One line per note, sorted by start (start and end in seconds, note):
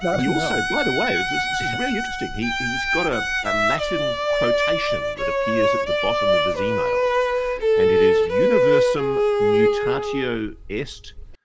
0.00 2.41 F#5
2.41 3.10 G5
3.12 3.45 F#5
3.45 3.77 E5
3.77 5.15 D5
5.17 5.86 C#5
5.86 6.55 D5
6.55 7.58 B4
7.60 8.29 A4
8.29 8.97 B4
8.97 10.34 G#4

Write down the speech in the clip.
he also, no. by the way, this, this, is really interesting. He he's got a, a Latin quotation that appears at the bottom of his email, and it is "Universum mutatio est,